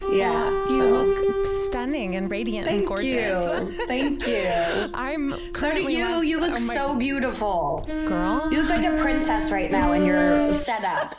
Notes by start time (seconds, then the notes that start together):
0.01 G4
1.83 F4
7.87 D#4
9.69 D4